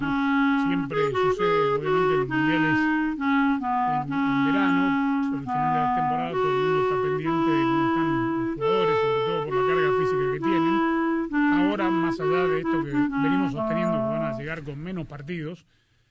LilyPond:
\new Staff \with { instrumentName = "clarinet" } { \time 4/4 \tempo 4 = 133 cis'2 gis'8 fis'8 gis'4 | fis'4 dis'2 cis'4 | b4 cis'2. | b2 fis'2 |
e'2. a'4~ | a'4 fis'2 e'4~ | e'4 d'4 e'4 fis'4 | e'8 d'8 cis'4 a2 | }